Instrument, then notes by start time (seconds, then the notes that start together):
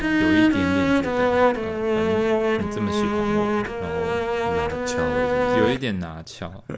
cello
0.00 D#4
0.51 C#4
1.04 B3
1.55 A3
2.59 G#3
3.66 A#3
4.70 B3